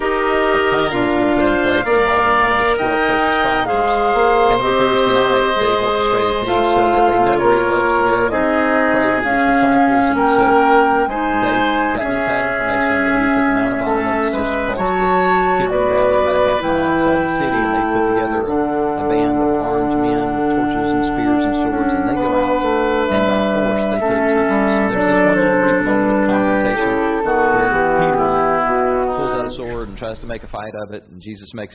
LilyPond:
<<
  \new Staff \with { instrumentName = "flute" } { \time 4/4 \tempo 4 = 65 dis''4 f''2 g''4 | f''4 dis''2 f''4 | cis''4 dis''4 f''4 g''4 | gis''4 e''2. |
a''4 d''4 g''2 | fis''1~ | fis''4 e''2 d''8 c''8 | b'4 a'4 g'4 fis'4 | }
  \new Staff \with { instrumentName = "oboe" } { \time 4/4 ais'4. c''8 d''4 dis''4 | c''1 | ais'4 gis'2 ais'4 | c''4 gis'2 a'8 b'8 |
cis''4 b'2 a'4~ | a'1 | b'2 a'2~ | a'8 g'4 fis'4 e'4 dis'8 | }
  \new Staff \with { instrumentName = "clarinet" } { \time 4/4 g'4 f'4 ais'2 | gis'4 g'4 gis'4 f'4~ | f'4 dis'4 cis'2 | dis'4 cis'2. |
fis'2 e'2 | d'1~ | d'2 cis'4 d'4~ | d'4 e'8 b2~ b8 | }
  \new Staff \with { instrumentName = "bassoon" } { \time 4/4 dis'4 d'4 ais4 dis'4 | gis8 ais8 c'4 gis4 a4 | ais4 c'4 cis'4 ais4 | gis4 cis'2 a8 gis8 |
fis4 b4 e4 a4 | d2. d'8 cis'8 | b8 a8 g4 a8 g8 fis4 | g4 cis8 dis8 e4 b,4 | }
>>